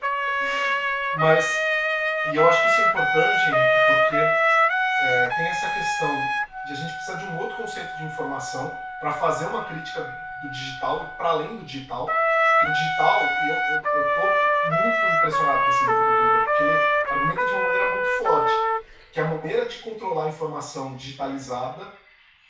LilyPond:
\new Staff \with { instrumentName = "trumpet" } { \time 4/4 \tempo 4 = 102 cis''2 dis''2 | e''4 fis''4 dis''4 e''4 | fis''4 gis''2 fis''4~ | fis''1~ |
fis''1~ | fis''8 e''4 fis''2 d''8~ | d''4 e''4 cis''4 a'4 | d''4 cis''8 b'4. a'4 | }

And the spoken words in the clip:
Mas, e eu acho que isso é importante, Henrique, porque é, tem essa questão de a gente precisar de um outro conceito de informação para fazer uma crítica do digital para além do digital. Porque o digital, e eu eu, eu tô muito impressionado com esse livro do Gilder, porque ele argumenta de uma maneira muito forte que a maneira de controlar a informação digitalizada